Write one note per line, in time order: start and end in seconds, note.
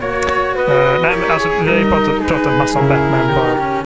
0.00 0.55 A#3
0.00 1.11 F#4
0.00 0.55 C#5
0.00 0.56 C#5
0.55 1.08 B3
0.55 1.10 B4
0.55 1.07 D#5
1.07 1.64 E4
1.07 1.39 G4
1.07 1.37 A#4
1.07 1.62 C#5
1.38 1.64 G#4
1.38 1.67 G#4
1.64 2.21 G3
1.64 2.75 D#4
1.64 2.19 A#4
1.64 2.21 D#5
2.20 2.75 G#3
2.20 3.28 G#4
2.20 2.74 B4
2.74 3.30 C#3
2.74 3.30 E4
2.74 3.84 A#4
3.28 3.85 D#3
3.28 3.58 D#4
3.28 3.83 G4
3.58 3.85 C#4